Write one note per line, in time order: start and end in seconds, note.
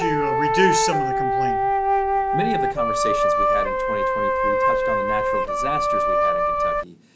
0.00 0.91 A4
0.91 2.73 G4
2.75 3.64 D5
3.64 5.46 C5
5.47 6.83 D5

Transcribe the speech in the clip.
you uh, reduce some of the complaining. Many of the conversations we had in 2023 touched on the natural disasters we had in Kentucky,